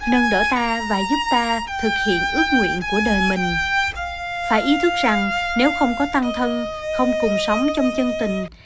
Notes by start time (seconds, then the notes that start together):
0.00 G#5
0.55 A#5
1.67 G5
2.80 G#5
3.36 G5
3.95 F5
6.22 D#5